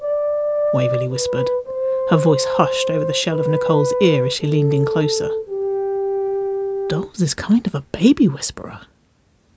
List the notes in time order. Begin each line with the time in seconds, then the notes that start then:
0.00 D5
1.10 B4
1.65 C5
3.27 B4
4.39 A4
5.47 G4